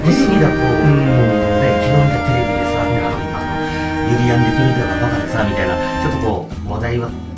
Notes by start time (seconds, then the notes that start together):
0.00 D#3 D#4 G4 G5
1.03 G#3 C5 F5
2.07 A#3 D4 A#4
3.16 D#3 D#4 G5
4.23 D#4
4.77 D4
5.27 C4 C5 A5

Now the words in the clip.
テレビだと、うん、ね昨日見たテレビでさって、あのあのユリアン・レトリバーがバカでさみたいなちょっとこう話題は